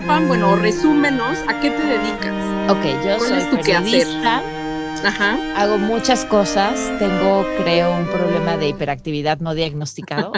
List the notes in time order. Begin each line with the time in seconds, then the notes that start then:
0.00 F3 F4 C5 G#5
0.74 D#3 A#4 G5
1.10 D#4
1.44 A#3 D4 F5
1.81 G#3
2.17 G3 D#4 D#5
2.87 A#3 F5
3.25 D4
3.59 D#3 D#4 G5
5.21 D#4
5.55 D4 F4
5.92 C4 D#4 D#5
6.28 A#3 D4
6.62 A3 C4 F5
6.99 B3 D4 D5
7.32 C4 D#4 C5 D#5
7.70 F4 D5
8.04 G3 G4 B4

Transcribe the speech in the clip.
Pam, bueno, resúmenos, ¿a qué te dedicas? Ok, yo ¿Cuál soy tu quehacer? Ajá. Hago muchas cosas. Tengo, creo, un problema de hiperactividad no diagnosticado